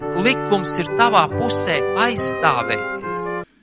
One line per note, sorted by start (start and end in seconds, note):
0.00 0.86 D3
0.00 1.29 D4
0.00 0.85 F#4
0.00 0.85 A4
0.85 1.29 G3
0.85 1.29 G4
0.85 1.28 B4
1.29 1.72 G2
1.29 2.16 B3
1.29 1.69 D4
1.29 1.72 G4
1.69 2.17 G3
1.69 2.56 G4
1.69 2.15 D5
2.16 3.02 C4
2.16 2.38 C4
2.16 2.58 D#5
2.38 2.60 A#3
2.58 2.80 G#3
2.58 2.81 F4
2.58 3.01 F5
2.80 3.02 G3
2.80 3.01 G4
3.01 3.44 F3
3.01 3.44 F4
3.01 3.44 G#4
3.01 3.23 C5
3.24 3.44 D5